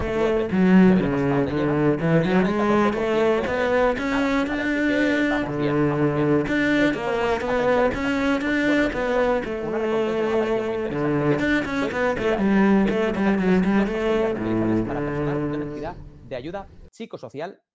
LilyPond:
\new Staff \with { instrumentName = "cello" } { \time 4/4 \tempo 4 = 121 a4 fis4 cis4 d4 | e8 fis8 gis4 a4 b4 | cis'4 d'2 d4~ | d4 d'4 ais4 b4 |
cis'4 d'4 b4 a4~ | a2 d4 d'8 cis'8 | b8 a8 g4 a8 g8 fis8 g8 | a4 a,4 d2 | }